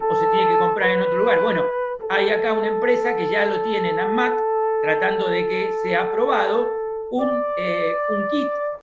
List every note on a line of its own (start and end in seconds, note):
0.00 0.79 A4
0.79 1.99 B4
2.00 7.17 A4
7.17 8.77 D5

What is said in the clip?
o se tiene que comprar en otro lugar. Bueno, hay acá una empresa que ya lo tiene en ANMAT, tratando de que sea aprobado un, eh, un kit